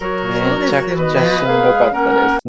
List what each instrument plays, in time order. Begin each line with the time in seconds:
0.00 bassoon F#3, clarinet F#4, oboe A#4, flute C#5
0.95 bassoon B3, oboe B4, flute D#5
1.44 bassoon A#3, clarinet G#4, flute F5
1.68 bassoon G#3
1.91 bassoon A#3, clarinet C#4, oboe A#4, flute F#5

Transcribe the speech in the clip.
めちゃくちゃしんどかったです。